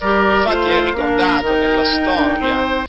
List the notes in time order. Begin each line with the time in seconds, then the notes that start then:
0.00 G3 G4 A#4 D5
0.46 A3 F4 C5 F5
0.93 A#3 D4 A#4
1.41 D#3 D#4 G5
1.92 D#4
2.14 D4
2.39 C4 C5